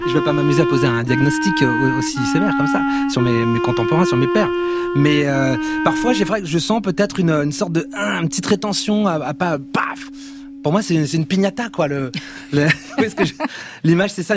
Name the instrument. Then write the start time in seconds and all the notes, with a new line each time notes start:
clarinet
0.00 F4
1.06 D#4
2.11 C#4
3.15 F4
5.28 D#4
6.30 C#4